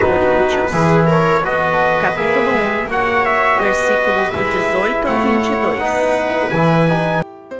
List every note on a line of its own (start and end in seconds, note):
0.00 0.73 B3
0.00 0.72 D#4
0.00 0.70 F#4
0.00 1.09 B4
0.72 1.45 E3
0.72 1.43 E4
0.72 1.06 G#4
1.06 1.42 A#4
1.06 1.45 C#5
1.43 2.16 B3
1.43 2.15 F#4
1.43 2.88 B4
1.43 2.16 D#5
2.16 2.52 A#3
2.16 2.88 G#4
2.16 2.89 E5
2.53 2.86 G#3
2.86 3.59 A#3
2.86 4.33 F#4
2.86 3.62 C#5
2.86 3.25 F#5
3.25 3.59 E5
3.59 4.33 B3
3.59 5.07 B4
3.59 4.30 D#5
4.30 5.07 G#3
4.30 5.77 E4
4.30 5.03 E5
5.06 5.78 A3
5.06 5.80 C#5
5.06 6.50 F#5
5.78 6.50 B3
5.78 6.51 D#4
5.78 7.22 B4
6.50 7.22 E3
6.50 6.88 E4
6.50 7.22 G#5
6.88 7.22 D#4